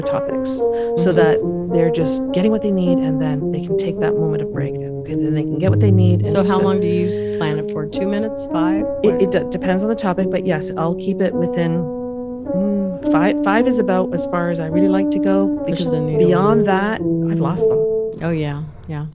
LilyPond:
\new Staff \with { instrumentName = "tuba" } { \time 4/4 \tempo 4 = 106 cis'8 c'8 ais4 a8 f8 ais8 c'8 | cis'4 c'4 f8 g8 gis4 | cis4 dis4 gis,4 gis4~ | gis2 cis'4 dis'8 cis'8 |
b4 cis'4 fis2 | b2 cis'4 d'4 | b4 cis'4 d'4. cis'8 | b8 a8 gis8 fis8 e4 a4 | }